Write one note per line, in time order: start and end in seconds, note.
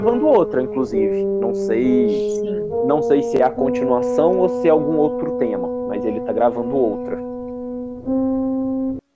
0.00 0.90 G#3
0.92 1.82 G3
1.82 2.69 G#3
2.69 3.55 A#3
3.55 8.03 B3
8.05 8.95 C4